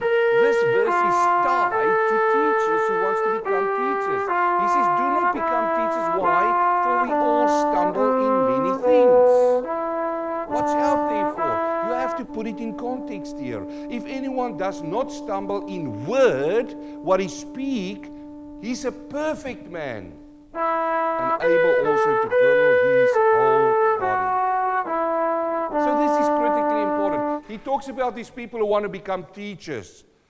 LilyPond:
\new Staff \with { instrumentName = "trombone" } { \time 4/4 \tempo 4 = 70 ais'4 f'4 a'2 | g'4 f'4~ f'16 e'4 f'8.~ | f'16 d'4 c'4 b4 e'8.~ | e'16 d'4 e'4 d'4.~ d'16~ |
d'1~ | d'1 | e'4 b'8 a'8 b'4 a'4 | fis'4 e'4 d'2 | }